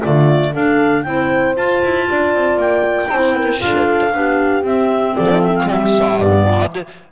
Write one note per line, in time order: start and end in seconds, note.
0.00 0.54 D3
0.00 0.53 A3
0.00 0.51 F4
0.00 0.53 D5
0.53 1.05 D4
0.53 1.04 A4
0.53 1.02 F5
1.02 1.56 C4
1.02 1.55 E4
1.02 2.08 C5
1.02 1.54 G5
1.55 3.09 F4
1.55 1.82 F4
1.55 2.59 A5
1.83 2.08 E4
2.09 2.34 D4
2.09 3.10 D5
2.34 2.56 C4
2.56 3.07 A#3
2.56 3.60 G5
3.10 3.61 C4
3.10 3.57 E4
3.10 3.35 C5
3.35 3.60 A#4
3.57 4.09 F4
3.57 4.63 F5
3.63 4.13 D4
3.63 4.15 A4
4.13 4.63 B3
4.13 4.62 D4
4.13 5.14 G4
4.62 6.16 C4
4.62 5.15 C4
4.62 5.15 E5
5.14 5.68 F3
5.14 5.65 A4
5.14 5.41 D5
5.42 5.55 E5
5.55 5.68 F5
5.66 6.19 G3
5.66 6.43 G4
5.66 6.18 E5
6.18 6.68 G2
6.18 6.68 B3
6.18 6.68 D5
6.45 6.68 F4